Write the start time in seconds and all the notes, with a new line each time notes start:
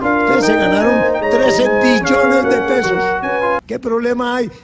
0.00 D4 F4 A#4 F5
0.40 D#4 G5
0.62 D4
0.80 C4 C5 G#5
1.01 A#3
1.13 G5
1.19 G#3 C#5 A#5
1.44 G3
1.61 G#3 C5 G#5
1.99 C#4 G#4 F5
2.21 B3
2.41 A#3 F#4 F#5
2.63 G#4
2.81 F#3 F#4 A#4
3.22 C#4 B4 G#5
3.42 F4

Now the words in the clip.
ustedes se ganaron 13 billones de pesos. ¿Qué problema hay?